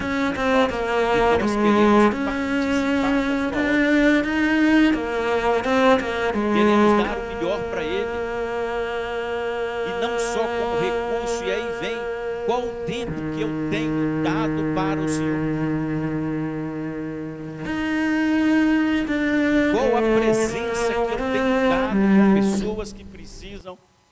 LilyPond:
\new Staff \with { instrumentName = "cello" } { \time 4/4 \tempo 4 = 85 cis'8 c'8 ais4 gis4 cis'4~ | cis'4 d'4 dis'4 ais4 | c'8 ais8 gis4 ais2~ | ais1~ |
ais2~ ais8 dis4.~ | dis1~ | dis4 dis'2 d'4 | a4 ais4 c'4 g4 | }